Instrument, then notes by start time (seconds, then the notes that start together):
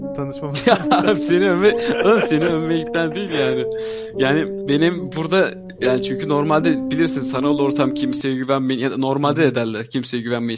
tuba
0.00 C#4
0.81 D4
1.66 A#3
3.30 A3
4.14 G3
4.96 F#3
5.80 G3
6.60 C4
7.40 D4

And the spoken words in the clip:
Tanışmamız. Ya seni övme, oğlum seni övmekten değil yani. Yani benim burada yani çünkü normalde bilirsin sanal ortam kimseye güvenmeyin ya da normalde de derler kimseye güvenmeyin